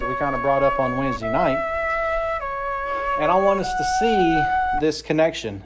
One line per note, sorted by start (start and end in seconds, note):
0.00 1.19 C#5
1.21 2.40 E5
2.40 3.60 C#5
3.61 4.81 F#5